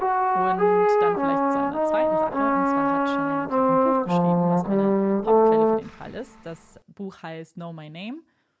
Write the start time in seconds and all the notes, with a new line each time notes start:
0.00 F#4
0.57 G#4
1.15 C#4
1.72 D#4
2.32 C#4
3.48 C4
4.05 F3
4.67 G3
5.23 A3